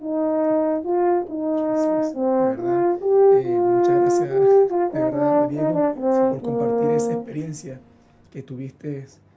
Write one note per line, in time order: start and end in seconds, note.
0.00 0.84 D#4
0.84 1.26 F4
1.29 2.13 D#4
2.13 2.56 C4
2.57 3.00 F4
3.01 3.43 G4
3.43 4.28 F4
4.30 4.69 G4
4.69 4.91 F4
4.93 5.11 D#4
5.11 5.53 D4
5.56 5.73 D#4
5.73 5.95 D4
5.95 6.38 C4
6.42 7.27 A#3